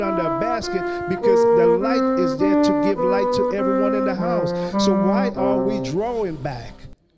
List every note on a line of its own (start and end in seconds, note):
0.00 0.59 E4
0.62 1.21 F4
1.21 1.79 A#3
1.79 2.37 C4
2.37 2.95 D4
2.95 3.53 B3
3.57 4.16 C4
4.17 4.71 F3
4.71 5.30 G3
5.34 5.93 C3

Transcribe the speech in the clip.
under a basket because the light is there to give light to everyone in the house. So why are we drawing back?